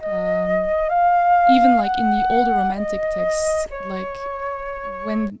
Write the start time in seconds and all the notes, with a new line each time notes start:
0.00 D#5
0.89 F5
1.81 F#5
2.74 D#5
3.70 C#5